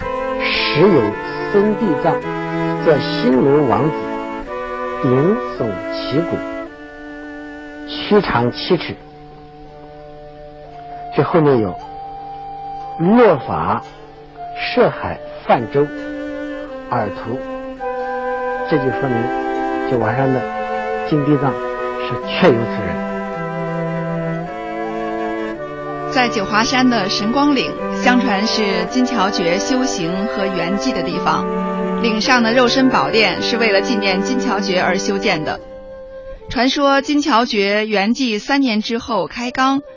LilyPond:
<<
  \new Staff \with { instrumentName = "flute" } { \time 4/4 \tempo 4 = 54 c''4 b'2 a'4 | d''4 e''4 fis''2~ | fis''1~ | fis''1 |
g''2 fis''4 dis''4 | e''2 cis''4 d''4~ | d''2. e''4 | d''4 c''4 b'2 | }
  \new Staff \with { instrumentName = "saxophone" } { \time 4/4 b'8 a'4. gis'4 e'4 | b'4 a'2.~ | a'1~ | a'1 |
b'4 g'4 c''4 b'4~ | b'2 a'2~ | a'4 b'4 g'2 | a'4 fis'4 g'2 | }
  \new Staff \with { instrumentName = "cello" } { \time 4/4 c'8 e'8 f'8 b8 e'8 d'8 cis'4 | fis'4 e'4 d'2~ | d'1~ | d'1~ |
d'4 e'4 a'4 fis'4 | g'2 e'4 fis'4~ | fis'4 g'4 d'4 c'4 | a4 d'2. | }
  \new Staff \with { instrumentName = "cello" } { \time 4/4 a4 d4 e4 a4 | b4 cis'4 d'2 | d1~ | d2 d'4 c'4 |
b4 c'4 a4 b4 | g4 e4 a4 d4~ | d4 g8 a8 b4 c'4 | fis4 d4 g2 | }
>>